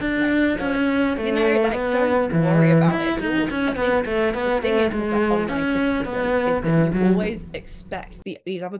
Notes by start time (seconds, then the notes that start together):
0.00 D4
0.60 C#4
1.16 A3
1.72 B3
2.32 E3
2.90 E4
3.20 D#4
3.50 C#4
3.75 B3
4.05 A3
4.34 B3
4.62 A3
4.92 G#3
5.48 C#4
6.05 B3
6.63 E3
6.93 F#3